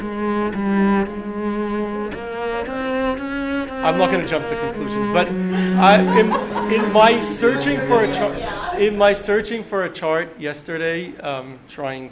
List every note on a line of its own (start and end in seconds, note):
0.00 0.53 G#3
0.54 1.06 G3
1.06 2.11 G#3
2.13 2.66 A#3
2.66 3.17 C4
3.17 3.68 C#4
3.68 4.21 C4
4.24 4.73 A#3
4.73 5.26 G#3
5.28 6.32 F#3
6.32 7.36 G#3
7.36 8.41 C#3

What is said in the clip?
What's the website? Google. Don't jump. I'm not going to jump to conclusions, but I, in, in my searching for a chart, in my searching for a chart yesterday, um, trying